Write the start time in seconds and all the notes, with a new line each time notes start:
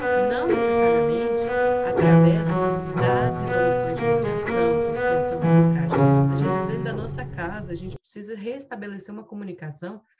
0.00 B3
0.52 A#3
1.48 B3
2.00 E3
2.49 F#3
2.99 B2
3.48 B3
3.98 A#3
4.22 G#3
4.48 A#3
4.95 B3
5.42 E3
5.96 C#3
6.42 F#3